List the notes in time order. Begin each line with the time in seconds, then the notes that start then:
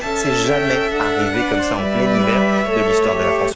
0.00 C#4 A4 E5 A5
0.45 G5
0.91 D4 F#5
1.33 B4 D5
1.58 C5
1.77 G3 B4 E5
2.64 A3 A4 C#5
3.10 G4